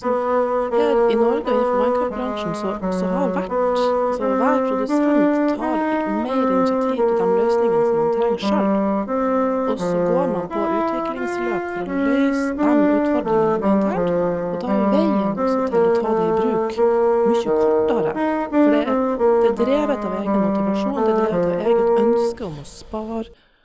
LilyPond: \new Staff \with { instrumentName = "bassoon" } { \time 4/4 \tempo 4 = 86 b4 ais4 b4 gis4 | fis4 b4 c'4 d'4 | dis'4 c'4 ais2 | g4 c'4 f4 e'4 |
f'4 cis'4 d'4 a8 g8 | f4 g4 c'8 ais8 a4 | ais4 dis4 dis'8 d'8 c'8 ais8 | gis4 g4 a8 f8 ais4 | }